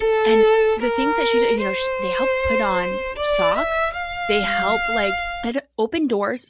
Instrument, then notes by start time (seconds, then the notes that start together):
violin
0.00 A4
0.79 A#4
1.58 C5
3.16 D5
3.55 E5
3.93 F5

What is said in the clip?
and the things that she, you know, she, they help put on socks they mm-hmm. help like open doors.